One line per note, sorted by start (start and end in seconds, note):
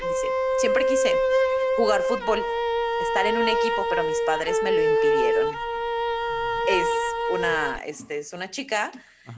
0.00 2.20 C5
2.20 4.42 A#4
4.45 5.53 A4
5.53 7.75 A#4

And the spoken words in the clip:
dice, siempre quise jugar fútbol estar en un equipo, pero mis padres me lo impidieron. Es una, este, es una chica